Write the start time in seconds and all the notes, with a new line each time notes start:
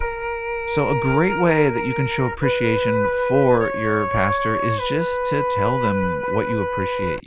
0.00 A#4
2.41 B4
3.60 C#5
4.78 B4